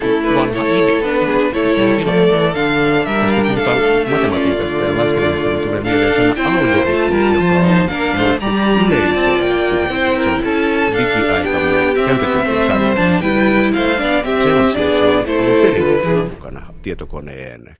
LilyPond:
<<
  \new Staff \with { instrumentName = "violin" } { \time 4/4 \tempo 4 = 118 a'8 b'8 cis''4 b'4 cis''4 | d''4 f''4 e''8 f''16 g''16 f''4 | e''8 d''2. f''8~ | f''8 g''4 a''2 f''8~ |
f''8 ais''4 a''4 g''4.~ | g''8 a''4 f''4 g''4 e''8~ | e''4. a''8 g''4 f''4 | e''4 d''4 c''4 b'4 | }
  \new Staff \with { instrumentName = "violin" } { \time 4/4 e'4 a'4. gis'8 a'4~ | a'2 ais'4 a'4 | g'8 f'2. a'8~ | a'8 c''4. ais'8 c''4 ais'8 |
c''8 d''2. c''8 | ais'8 a'2 g'4.~ | g'8 c''4. b'4 c''8 d''8 | g'4 gis'4 a'4. gis'8 | }
  \new Staff \with { instrumentName = "viola" } { \time 4/4 cis'8 d'8 e'4 d'4 e'4 | a4 d'2. | cis'4 a2~ a8 d'8~ | d'8 e'4 f'4. dis'8 d'8~ |
d'8 g'4 f'2 e'8~ | e'4. d'2 c'8~ | c'4. d'8 e'4. d'8 | c'4 d'4 e'4 f'8 e'16 d'16 | }
  \new Staff \with { instrumentName = "cello" } { \time 4/4 a2 b4 a8 g8 | f8 e8 d4 g4 a4~ | a4 d2~ d8 d'8~ | d'8 c'8 ais8 a8 g8 f4 ais8 |
a8 g4 d'8 c'8 ais4 c'8~ | c'8 cis'4 d'4 b4 c'8 | b8 a8 g8 f8 g4 a8 b8 | c'4 b4 a4 d8 e8 | }
>>